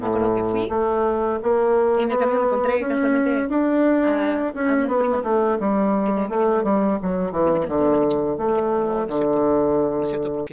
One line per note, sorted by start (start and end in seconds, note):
0.00 0.68 A2
0.69 1.39 A3
1.42 2.08 A#3
2.08 2.78 B3
2.80 3.49 C#4
3.49 4.53 D4
4.54 4.87 C#4
4.87 5.22 B3
5.23 5.58 A3
5.59 6.29 G3
6.29 6.63 A3
6.63 6.98 G3
7.02 7.31 F#3
7.31 7.66 E3
7.67 8.37 D3
8.37 9.07 A3
9.08 10.47 D3